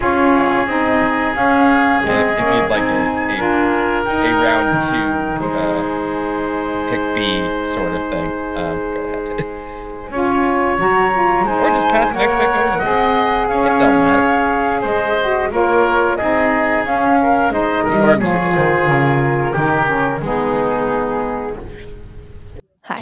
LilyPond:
<<
  \new Staff \with { instrumentName = "flute" } { \time 4/4 \tempo 4 = 89 cis''4 dis''4 f''4 dis''4 | gis''2 g''2 | gis''1~ | gis''1 |
ais''4 gis''4 fis''2 | f''2 dis''4 cis''4 | dis''4 f''4 dis''4 cis''8 c''8 | ais'2 gis'2 | }
  \new Staff \with { instrumentName = "oboe" } { \time 4/4 gis'1~ | gis'4 ais'2. | c''1~ | c''2. cis''4~ |
cis''4 c''4 cis''4 dis''4 | cis''2 c''4 ais'4 | gis'4. ais'8 c''8 ais'8 gis'4~ | gis'4 g'4 dis'2 | }
  \new Staff \with { instrumentName = "saxophone" } { \time 4/4 f'4 dis'4 cis'4 c'8 cis'8 | dis'4 f'4 dis'2~ | dis'1~ | dis'2. f'4 |
fis'8 f'8 dis'4 ais'4 gis'4~ | gis'2~ gis'8 fis'8 f'4 | dis'4 cis'4 dis'4 f'4~ | f'4 dis'8 cis'8 b2 | }
  \new Staff \with { instrumentName = "double bass" } { \time 4/4 cis'4 c'4 cis'4 gis8 ais8 | c'4 d'4 dis'4 dis4 | gis1~ | gis2. cis'4 |
fis4 gis4 ais4 c'4 | cis'2 gis4 ais4 | c'4 cis'4 gis8 g8 f8 dis8 | cis4 dis4 gis2 | }
>>